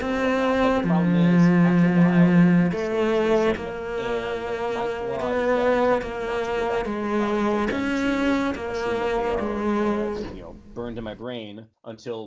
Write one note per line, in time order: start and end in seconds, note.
0.00 0.83 C4
0.83 2.71 F3
2.71 3.55 A3
3.55 5.20 A#3
5.20 6.02 B3
6.02 6.85 A#3
6.85 7.68 G#3
7.70 8.54 C#4
8.55 9.38 A#3
9.39 10.22 G#3